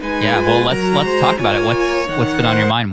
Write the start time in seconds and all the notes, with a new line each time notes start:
0.00 G#3 D#4 B4 G#5
0.33 F4
0.68 F#3 F#4 A#4 A#5
1.03 G#3 C5
1.37 A#3 F4 C#5 G#5
2.06 D#3 D#4 F#5
2.41 C5